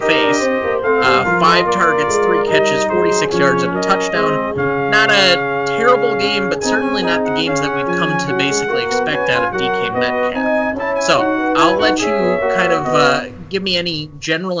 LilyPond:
<<
  \new Staff \with { instrumentName = "trumpet" } { \time 4/4 \tempo 4 = 145 dis''2 f''4. dis''8 | d''2 dis''4 c''4 | cis''4 dis''2 f''4~ | f''1 |
gis''4. fis''8 f''8 fis''8 gis''4 | fis''2 gis''4 fis''4 | dis''4 gis''4 a''8 gis''8 fis''4 | gis''8 fis''8 e''2 dis''4 | }
  \new Staff \with { instrumentName = "horn" } { \time 4/4 ais'4 c''2 ais'8 a'8 | ais'2. gis'4~ | gis'4 ais'4 gis'2~ | gis'1~ |
gis'1 | fis'8 gis'8 ais'4 b'4 ais'4 | b'4 dis''4 cis''4. b'8~ | b'4 cis''2 b'4 | }
  \new Staff \with { instrumentName = "trombone" } { \time 4/4 g'2 c'4 f'4~ | f'2 dis'2 | cis'2 c'4 cis'4~ | cis'1 |
dis'8 cis'8 dis'4 cis'2~ | cis'4 fis'4. f'8 fis'4~ | fis'4 dis'4 e'4 fis'4 | e'8 fis'8 gis'4 fis'2 | }
  \new Staff \with { instrumentName = "tuba" } { \time 4/4 dis'8 d'8 c'8 ais8 a8 g8 f4 | ais4 gis4 g4 gis8 fis8 | f4 fis4 gis4 cis4~ | cis2. cis'4 |
c'2 cis'4 f4 | fis8 gis8 ais8 b8 cis'4 fis4 | b4 c'4 cis'4 dis'4 | e'8 dis'8 cis'8 b8 ais4 b4 | }
>>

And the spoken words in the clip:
face. Uh, five targets, three catches, 46 yards, and a touchdown. Not a terrible game, but certainly not the games that we've come to basically expect out of DK Metcalf. So I'll let you kind of uh, give me any general